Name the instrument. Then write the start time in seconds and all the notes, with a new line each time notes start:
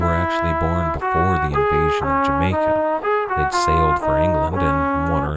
trombone
0.00 E4
1.01 F#4
1.53 G#4
2.03 C#4
2.51 D#4
3.02 G#4
3.29 F#4
3.52 F4
4.01 D#4
4.54 C#4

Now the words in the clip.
were actually born before the invasion of Jamaica. They'd sailed for England in one or